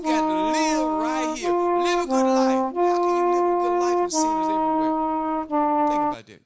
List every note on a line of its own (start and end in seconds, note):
0.00 1.36 D#4
1.38 2.05 F4
2.05 2.71 C4
2.71 4.08 F4
4.09 5.45 D#4
5.46 6.14 D4